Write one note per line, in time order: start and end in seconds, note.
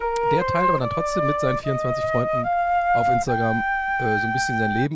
0.00 0.39 A#4
0.39 0.80 C5
0.81 1.62 D5
1.63 2.43 D#5
2.43 3.24 F5
3.27 4.86 G5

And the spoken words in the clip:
der teilt aber dann trotzdem mit seinen 24 Freunden auf Instagram äh, so ein bisschen sein Leben.